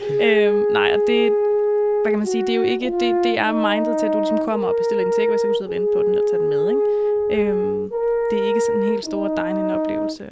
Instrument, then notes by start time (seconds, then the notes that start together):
horn
0.00 G#4
2.24 F#4
2.83 F4
3.37 D#4
4.51 A#4
5.65 G#4
7.90 A#4
9.03 D#4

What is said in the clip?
øhm, nej, og det, hvad kan man sige, det er jo ikke, det, det er mindet til, at du ligesom kommer og bestiller din takeaway, så kan du sidde og vente på den og tage den med, ikke? Øhm, det er ikke sådan en helt stor dine oplevelse.